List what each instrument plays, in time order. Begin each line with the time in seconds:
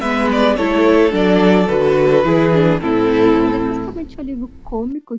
0.00 cello G#3, viola B3, violin B4 E5
0.32 violin D5
0.56 cello A3, viola E4, violin A4 C#5
1.11 cello F#3, viola D4, violin D5
1.68 cello D3, viola F#4, violin B4
2.24 cello E3, viola E4, violin G#4
2.53 viola D4
2.79 cello A2, viola C4, violin E4 A4